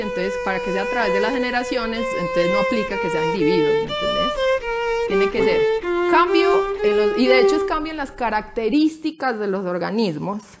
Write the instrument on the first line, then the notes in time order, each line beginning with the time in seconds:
violin
0.00 B4
1.95 C5
2.89 A#4
3.38 A4
3.88 D5
4.35 C5
4.60 A#4
5.08 G4
5.33 A4
5.82 F4
6.27 G4
6.78 G#4
7.23 G4